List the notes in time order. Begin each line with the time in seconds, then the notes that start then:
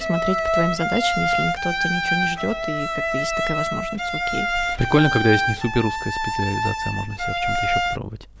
0.00 E5
0.77 F5
1.56 G5
2.37 E5
3.97 F5
4.78 G5
5.60 A5
7.18 F5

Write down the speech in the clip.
смотреть по твоим задачам, если никто от тебя ничего не ждет, и как бы есть такая возможность, окей. Прикольно, когда есть не супер русская специализация, можно себя в чем-то еще попробовать.